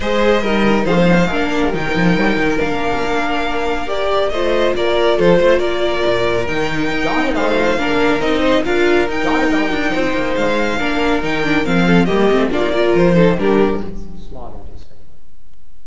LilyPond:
<<
  \new Staff \with { instrumentName = "violin" } { \time 4/4 \tempo 4 = 139 dis''2 f''2 | g''2 f''2~ | f''4 d''4 dis''4 d''4 | c''4 d''2 g''4~ |
g''4 f''2 dis''4 | f''4 g''2. | f''2 g''4 f''4 | dis''4 d''4 c''4 ais'4 | }
  \new Staff \with { instrumentName = "violin" } { \time 4/4 c''4 ais'4 c''4 ais'4~ | ais'1~ | ais'2 c''4 ais'4 | a'8 c''8 ais'2.~ |
ais'4 c''4 ais'4. c''8 | ais'2. c''4~ | c''4 ais'2~ ais'8 a'8 | g'4 f'8 ais'4 a'8 g'4 | }
  \new Staff \with { instrumentName = "viola" } { \time 4/4 gis'4 dis'2 d'4 | dis'2 d'2~ | d'4 g'4 f'2~ | f'2. dis'4~ |
dis'2 d'4 dis'4 | f'4 dis'2.~ | dis'4 d'4 dis'8 d'8 c'4 | ais8 c'8 d'16 dis'16 f'4 dis'8 d'4 | }
  \new Staff \with { instrumentName = "cello" } { \time 4/4 gis4 g4 f4 ais4 | dis8 f8 g8 dis8 ais2~ | ais2 a4 ais4 | f8 a8 ais4 ais,4 dis4 |
dis'4 a4 ais4 c'4 | d'4 dis'4. d'8 c'8 ais8 | gis4 ais4 dis4 f4 | g8 a8 ais4 f4 g4 | }
>>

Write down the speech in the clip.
In order to have children, what does Job need? A wife. God had already answered Job's prayers. God had already chose to bless Job before the Chaldeans slaughtered his family.